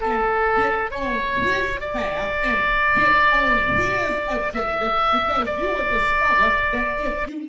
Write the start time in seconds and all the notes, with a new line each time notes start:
0.00 A4
0.90 C#5
1.80 D5
4.54 E5
5.45 D5